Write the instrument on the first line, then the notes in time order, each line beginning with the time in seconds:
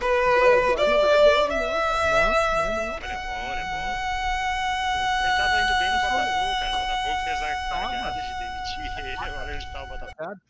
violin
0.01 B4
0.77 D5
1.50 E5
3.02 F#5